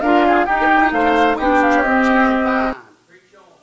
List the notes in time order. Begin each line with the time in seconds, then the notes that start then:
0.00 D4 F4 A#4 F5
0.27 G#4
0.45 D#4 G4 G5
0.91 A3 C5 F5
1.37 B3 D4 G4 G5
1.62 F5
1.81 C4 D#5